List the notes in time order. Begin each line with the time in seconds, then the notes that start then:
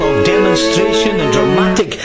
0.00 C#4 E4 G#4 C#5
0.29 B3
0.59 A3 A4
1.17 G#3 F#4 D#5
1.48 F#3